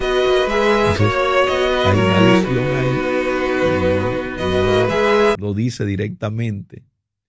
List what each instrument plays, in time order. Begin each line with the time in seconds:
0.00 cello B3, viola F#4, violin B4 D#5
0.26 cello A#3
0.46 cello G#3, viola G#4, violin E5
0.96 cello A#3, viola F#4, violin C#5
1.46 cello B3, violin D#5
1.70 violin B4
1.92 cello F#3, violin A#4 C#5
2.18 viola E4
2.42 cello B3, viola D#4, violin F#4 B4
4.37 viola F#4, violin B4 D#5
4.63 cello A#3
4.87 cello G#3, viola G#4, violin E5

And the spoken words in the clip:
Entonces, hay una alusión ahí, no, no lo dice directamente